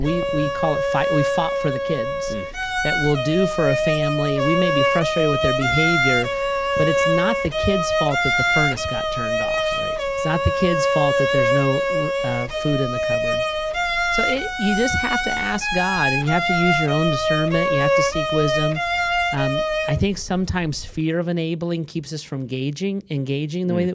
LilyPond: \new Staff \with { instrumentName = "violin" } { \time 4/4 \tempo 4 = 96 cis''1 | fis''4 dis''2 cis''4 | dis''4 f''4 cis''2 | dis''4 f''4 dis''2 |
cis''1 | dis''2 f''4 fis''4~ | fis''4 gis''4 f''4 dis''4 | cis''4 dis''4 f''4 dis''4 | }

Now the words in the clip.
we, we call it fight, we fought for the kids that we'll do for a family. We may be frustrated with their behavior, but it's not the kid's fault that the furnace got turned off. Right. It's not the kid's fault that there's no uh, food in the cupboard. So it, you just have to ask God and you have to use your own discernment. You have to seek wisdom. Um, I think sometimes fear of enabling keeps us from engaging, engaging the way that